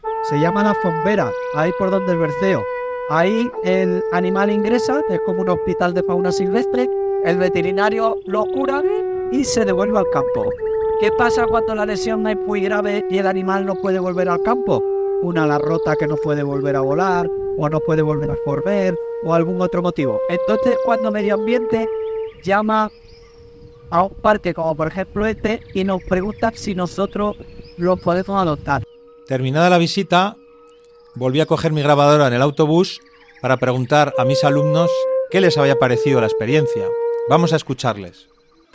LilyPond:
\new Staff \with { instrumentName = "horn" } { \time 4/4 \tempo 4 = 51 a'4 b'2 a'4~ | a'4 g'2 fis'4 | b'4 a'4 fis'2 | g'4 a'4 g'4 ais'4~ |
ais'4 c''4 a'4 ais'4~ | ais'1~ | ais'1~ | ais'4 c''4 ais'8 a'8 ais'4 | }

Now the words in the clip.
Se llama La Fombera, ahí por donde el Berceo. Ahí el animal ingresa, es como un hospital de fauna silvestre, el veterinario lo cura y se devuelve al campo. ¿Qué pasa cuando la lesión es muy grave y el animal no puede volver al campo? Una ala rota que no puede volver a volar, o no puede volver a correr, o algún otro motivo. Entonces, cuando Medio Ambiente llama a un parque como por ejemplo este y nos pregunta si nosotros lo podemos adoptar. Terminada la visita, volví a coger mi grabadora en el autobús para preguntar a mis alumnos qué les había parecido la experiencia. Vamos a escucharles.